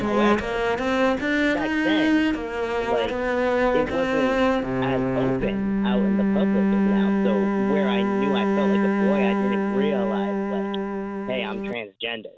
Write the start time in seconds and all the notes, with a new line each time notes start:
0.00 G#3
0.40 A#3
0.78 C4
1.20 D4
1.58 D#4
2.34 A#3
3.09 B3
3.89 C4
4.63 C3
5.41 G3